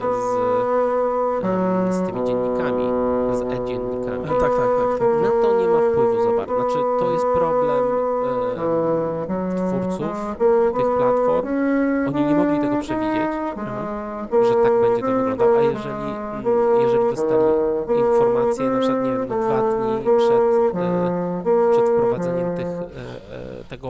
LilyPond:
\new Staff \with { instrumentName = "bassoon" } { \time 4/4 \tempo 4 = 84 b2 fis4 b,4~ | b,2 b4 ais4~ | ais4 b2. | e4 fis4 gis8 ais8 b4 |
cis'4 d'4 dis'4 gis4 | ais4 c'8 ais8 gis4 ais4 | dis4 ais4 c'4 a4 | ais4 f4 ais4 f4 | }